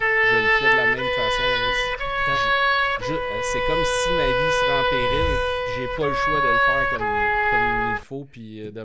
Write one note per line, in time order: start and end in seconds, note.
0.00 0.97 A4
0.97 1.97 B4
1.99 2.99 C#5
3.00 6.00 B4
6.00 6.99 C#5
6.99 7.99 G#4